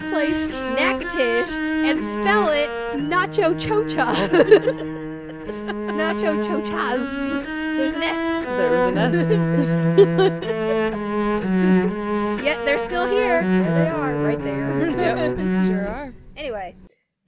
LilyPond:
\new Staff \with { instrumentName = "cello" } { \time 4/4 \tempo 4 = 121 dis'4 c'4 f'4 dis'4 | gis4 ais4 dis2~ | dis2. gis4~ | gis2 cis'4 dis'4 |
e'4 b4 e2~ | e4 a4 gis4 fis4 | gis4 ais4 b4 fis8 e8 | d4 cis4 b,4 fis4 | }